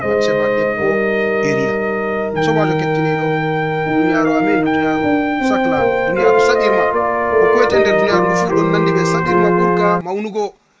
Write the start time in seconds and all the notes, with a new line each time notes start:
0.00 G#3 D#4 C5 D#5
0.76 G3 A#4
2.33 D#3 G5
3.86 D#4
4.24 F5
4.65 G5
5.03 D4
5.39 C4 C5
5.78 A#3
6.15 A3 F4 F5
6.54 D#5
6.91 A#3 A#4 D5
7.31 A3
7.70 G3 D#4 D#5
8.08 F3 F4 D5
8.48 E3 G4 C5
9.25 F3 F4 G#4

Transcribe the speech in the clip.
batseba debbo eriya. Sobajo kettiniɗo duniyaru amin du duniyaru saclandu duniyaru saɗirma. Ko kuwete nder duniyaru ndu fu ɗon nandi be saɗirma ɓurka mawnugo.